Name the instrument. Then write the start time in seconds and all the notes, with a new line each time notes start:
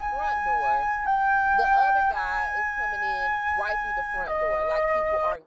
flute
0.00 G#5
1.05 G5
2.13 G#5
4.27 D#5